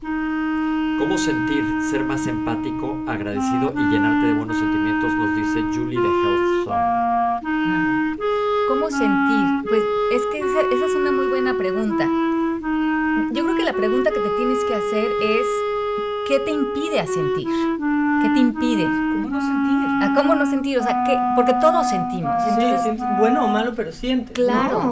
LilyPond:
\new Staff \with { instrumentName = "clarinet" } { \time 4/4 \tempo 4 = 81 dis'1~ | dis'8 c'8 d'4 dis'2 | f'4 ais4 dis'4 gis'4 | cis'4 gis'4 fis'2 |
e'4 dis'4 e'8 fis'8 gis'4~ | gis'2. fis'8 e'8 | d'4 dis'4 cis'2 | b2 ais4 b4 | }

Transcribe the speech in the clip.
¿cómo sentir, ser más empático, agradecido y llenarte de buenos sentimientos? Nos dice Julie de Health Zone. ¿Cómo sentir? Pues es que esa, esa es una muy buena pregunta yo creo que la pregunta que te tienes que hacer es, ¿qué te impide a sentir? ¿Qué te impide? ¿Cómo no sentir? ¿A cómo no sentir? O sea, ¿qué? porque todos sentimos. Entonces, sí, bueno o malo, pero sientes. Claro.